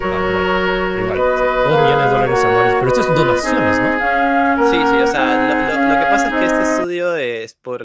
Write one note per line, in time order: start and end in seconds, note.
0.00 1.14 F#3
0.00 1.70 F#4
0.00 1.13 A#4
0.00 1.13 C#5
1.13 1.71 B3
1.13 2.24 B4
1.13 1.70 D#5
1.70 2.00 A#3
1.70 2.30 G#4
1.70 2.27 F5
2.00 2.25 G#3
2.24 2.83 A#3
2.24 3.13 F#4
2.24 2.82 C#5
2.24 2.86 F#5
2.83 3.40 B3
2.83 3.43 B4
2.83 3.99 D#5
3.13 3.41 F4
3.42 4.00 C4
3.42 3.98 D#4
3.42 4.56 G#4
3.98 5.12 C#4
3.98 4.57 C#4
3.98 4.56 F5
4.56 5.14 A#3
4.56 5.13 A#4
4.56 5.72 F#5
5.12 5.72 C4
5.12 5.70 D#4
5.12 6.84 G#4
5.72 6.27 C#4
5.72 6.29 C#4
5.72 6.30 F5
6.27 6.84 C4
6.27 6.84 D#4
6.27 6.84 D#5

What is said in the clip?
Ah, anual. Pero igual, Sí. 2 millones de dólares anuales. Pero esto es donaciones, ¿no? Sí, sí, o sea, lo, lo- lo que pasa es que este estudio es por